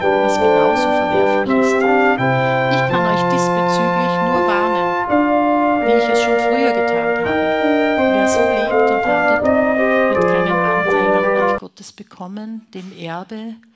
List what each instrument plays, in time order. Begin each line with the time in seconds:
0.00 tuba G3, trombone D4, horn B4, trumpet G5
0.39 tuba A3, horn C5
0.73 tuba B3, horn D5
1.10 tuba G3, horn B4
1.45 trombone C4, tuba C4, horn G4, trumpet E5
1.81 trombone D4, trumpet F5
2.17 tuba C3, trombone E4, horn C5, trumpet G5
2.89 tuba F3, trombone F4, trumpet A5
4.34 tuba F4
5.07 tuba D4, horn D5, trumpet F5
5.80 tuba A#3, trombone A#4
7.25 tuba D#4, horn D#5, trumpet G5
7.60 tuba D4
7.97 tuba C4, trombone C5
8.35 tuba A#3
8.65 tuba A3, trombone C4, trumpet F5
9.04 tuba B3, trombone D4, horn D5
9.40 tuba C4, trombone D#4, trumpet D#5
9.77 trombone G4, horn C5
10.14 tuba F3, trombone G#4, trumpet D5
10.48 trombone F4, horn B4
10.65 horn A4
10.84 tuba G3, horn B4
10.91 trombone D4
11.23 trombone G4
11.39 trombone F4